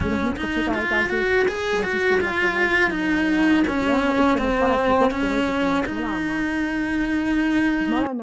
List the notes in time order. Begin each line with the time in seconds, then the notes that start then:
0.00 C#4
0.36 D#4
0.74 F4
1.09 F#4
1.48 G#4
1.83 F#4
2.20 F4
2.90 D#4
3.67 C#4
4.38 C4
5.11 C#4
5.85 D#4